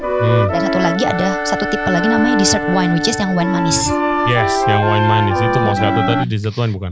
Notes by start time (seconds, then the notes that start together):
0.00 B3 F#4 B4 D5
0.48 C#4 E4 A4 E5
0.95 D4 F#5
1.92 D3
3.35 C#4 E4 A5
3.83 D4 F4 D5
4.34 E4 G4 G5
4.59 C5
4.80 F4 A5
5.29 B3 D5 G5
5.75 C#4 E4 E5
6.02 D4